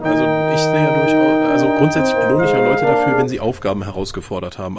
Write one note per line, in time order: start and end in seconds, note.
0.00 1.02 D#3
0.00 2.82 D#4
0.00 1.93 A#4
0.00 2.38 G5
1.02 1.47 D#4
1.47 1.92 D4
1.93 2.15 C4
1.93 2.83 C5
2.15 2.37 A#3
2.38 2.80 G#3
2.38 3.28 F5
2.80 3.25 A#3
2.80 3.28 D4
2.80 3.07 A#4
3.08 3.31 G#4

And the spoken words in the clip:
Also ich sehe ja durchaus, also grundsätzlich belohne ich ja Leute dafür, wenn sie Aufgaben herausgefordert haben.